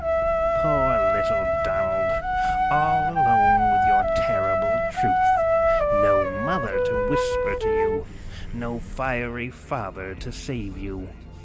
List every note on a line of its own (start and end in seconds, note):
0.00 2.21 E5
2.21 3.10 F#5
3.15 3.57 G5
3.57 4.02 F#5
4.02 4.91 E5
4.94 5.36 F#5
5.36 5.80 E5
5.80 6.24 D5
6.24 6.68 C#5
6.71 7.59 B4
7.59 8.04 A4